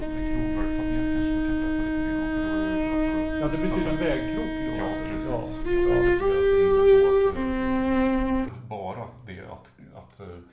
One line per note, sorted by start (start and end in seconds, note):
0.00 5.64 D#4
5.64 6.20 F4
6.20 7.33 G4
7.33 8.46 C4